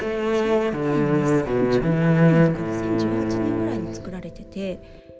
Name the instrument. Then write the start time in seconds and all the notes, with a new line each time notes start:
cello
0.00 A3
0.73 D3
1.45 B2
1.81 E3
2.54 A2